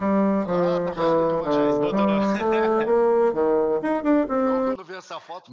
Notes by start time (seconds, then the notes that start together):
0.00 G3
0.46 F3
0.95 E3
1.43 D3
1.90 G3
2.38 A3
2.85 A#3
3.33 D#3
3.82 D#4
4.03 D4
4.28 C4